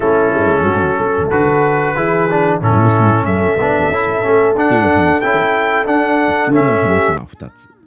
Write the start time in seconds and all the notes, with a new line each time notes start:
0.00 A3 C#4 E4 A4
0.34 G#3
0.63 F#3 F#4
0.97 A4
1.29 D3 F#4 B4
1.95 E3 E4 G#4
2.30 D4
2.61 A2 C#4 E4 A4
3.25 A3 A4 E5
3.58 B3 D4
3.88 C#4 E4
4.22 A3 C#4
4.55 D4 F#5
5.20 C#4 E4 G5
5.85 D4 F#5
6.51 A3 C#4 E5
6.86 G4